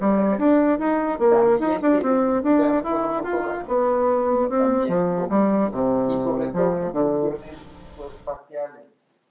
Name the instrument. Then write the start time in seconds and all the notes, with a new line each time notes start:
bassoon
0.00 G3
0.38 D4
0.78 D#4
1.18 A#3
1.59 D#4
1.81 D4
2.02 C4
2.43 D4
2.83 E4
3.23 F4
3.67 B3
4.49 C4
4.88 F3
5.29 G3
5.71 C3
6.53 F3
6.92 D3